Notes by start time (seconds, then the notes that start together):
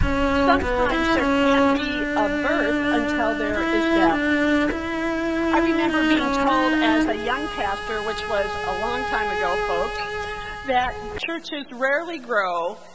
0.02 C#4
0.61 B3
0.90 E4
1.19 C#4
1.77 D4
3.55 E4
4.10 D4
4.71 E4
5.89 D#4
6.18 C#4
6.47 D#4
7.05 G#4